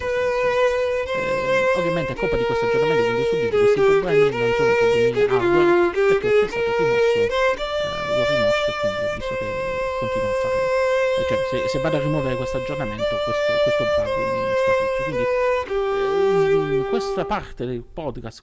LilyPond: \new Staff \with { instrumentName = "violin" } { \time 4/4 \tempo 4 = 111 b'2 c''2 | ais'2~ ais'8 gis'8 g'8 gis'8 | ais'4. gis'16 g'16 f'4 g'8 gis'8 | ais'4. c''8 d''2~ |
d''4 c''2.~ | c''1 | d''2 c''2 | b'4 g'2. | }